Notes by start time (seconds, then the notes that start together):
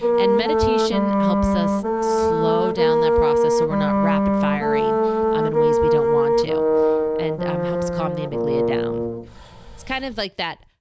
0.00 A#3
0.42 A3
0.90 G3
1.82 A3
2.75 A#3
3.69 G3
4.59 A3
5.53 A#3
6.45 D#3
7.37 F3
8.29 A#2